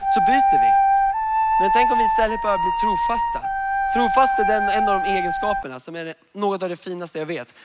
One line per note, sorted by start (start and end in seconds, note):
0.00 1.12 G5
1.12 2.25 A5
2.26 3.40 A#5
3.41 5.63 G5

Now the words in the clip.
Så byter vi. Men tänk om vi istället börjar bli trofasta. Trofast är den, en av de egenskaperna som är något av det finaste jag vet.